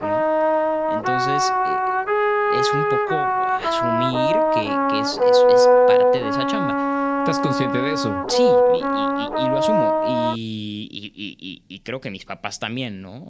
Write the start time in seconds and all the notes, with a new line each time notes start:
0.01 D#4
1.03 F#4
2.06 G#4
3.08 F#4
3.63 E4
4.13 D#4
4.65 C#4
5.17 B3
6.20 C#4
8.29 B3
8.79 C#4
9.32 D#4